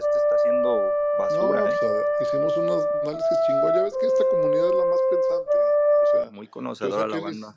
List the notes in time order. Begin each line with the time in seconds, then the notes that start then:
0.00 D5
3.12 E5
3.91 C5
5.47 D5